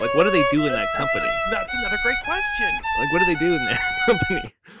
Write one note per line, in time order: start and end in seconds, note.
0.00 0.56 C#5
0.57 1.67 E5
1.67 2.23 F#5
2.24 2.79 G#5
2.83 3.34 A5
3.34 4.45 F#5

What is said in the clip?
Like, what do they do in that That's a- company? that's another great question. Like, what do they do in that company?